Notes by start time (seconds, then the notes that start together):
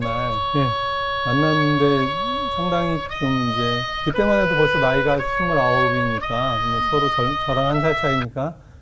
0.00 C#5
3.09 D#5
4.14 B4
5.18 C#5
6.21 D#5
7.73 E5